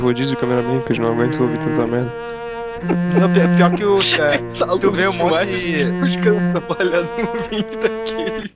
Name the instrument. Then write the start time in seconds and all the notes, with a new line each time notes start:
cello
0.00 A#3
0.95 D#3
1.87 A#3
2.81 F3
3.76 A#2
5.62 F3
6.58 A#3
7.49 A3